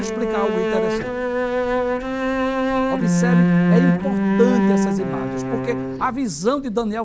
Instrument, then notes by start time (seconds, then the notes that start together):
cello
0.00 A3
1.02 B3
2.00 C4
3.00 F3
4.00 G3
4.97 C3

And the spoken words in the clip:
explicar algo interessante. Observe, é importante essas imagens, porque a visão de Daniel